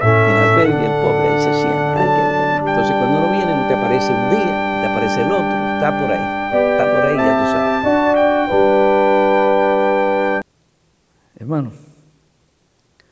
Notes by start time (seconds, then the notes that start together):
0.00 A2 C#4 A4 E5
0.63 D3 D4 F#5
1.96 F#3 A5
2.60 G3 B4 G5
6.50 B3 G4 D5
7.15 C4 E5 A5
7.82 D4 F#4 D5
8.15 G5
8.47 G3 D4 B4